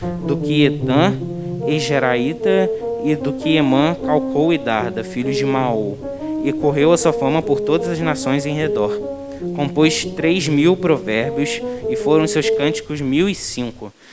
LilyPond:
\new Staff \with { instrumentName = "tuba" } { \time 4/4 \tempo 4 = 150 f8 e8 d4 c4 f4 | ais2 a4 ais4 | c'8 d'8 dis'8 cis'8 c'4 cis'4 | fis4 gis4 cis4 cis'8 dis'8~ |
dis'8 cis'8 b8 ais4 gis4 ais8 | c'8 cis'4 gis4 cis'4 f8~ | f8 ais8 fis8 cis'8 cis4 fis4 | ais4 b8 a8 gis4 a4 | }